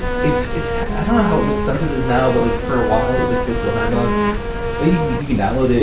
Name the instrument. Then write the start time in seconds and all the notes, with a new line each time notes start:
cello
0.00 B3
0.45 A#3
0.86 G#3
1.77 A#3
2.60 B3
3.48 A#3
3.92 G#3
4.35 A#3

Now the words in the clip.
It's it's I don't know how expensive it is now, but like for a while it was like close to hundred bucks. But you, can- you can download it.